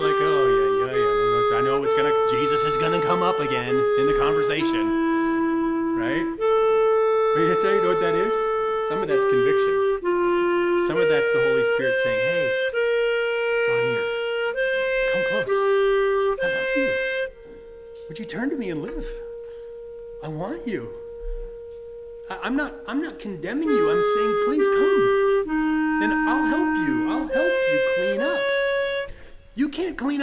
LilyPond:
\new Staff \with { instrumentName = "clarinet" } { \time 4/4 \tempo 4 = 66 g'4 gis'4 a'2 | gis'4 e'2 a'4~ | a'2 g'4 f'4 | ais'4 c''4 ais'2 |
c''4 g'4 c''4 ais'4~ | ais'1~ | ais'2 gis'4 g'4 | dis'2 c''4 cis''4 | }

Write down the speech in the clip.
like, oh, yeah, yeah, yeah. No, no, I know it's to, Jesus is to come up again in the conversation, right? But you tell you what that is? Some of that's conviction. Some of that's the Holy Spirit saying, hey, draw near, come close. I love you. Would you turn to me and live? I want you. I'm not, I'm not condemning you. I'm saying, please come and I'll help you. I'll help you clean up. You can't clean